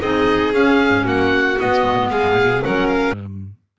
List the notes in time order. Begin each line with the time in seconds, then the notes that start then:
0.00 C4 D#4 G#4 D#5
0.52 C#4 F5
1.04 A#3 F#4 F#5
1.57 B3 D#5
2.09 G#3 G#4 F5
2.64 F#3 C#4 A#4 F#5
2.87 F5